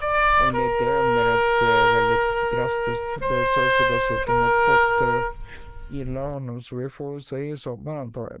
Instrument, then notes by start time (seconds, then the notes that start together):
oboe
0.00 D5
0.52 A#4
3.21 C5
4.27 A#4